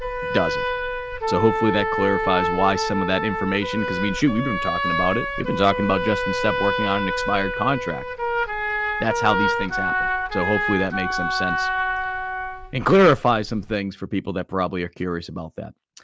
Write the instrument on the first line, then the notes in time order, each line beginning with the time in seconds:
oboe
0.00 B4
1.20 A4
3.60 B4
4.26 C#5
5.44 B4
8.18 A#4
8.46 G#4
9.07 A#4
9.69 F#4
10.29 G#4
10.90 F#4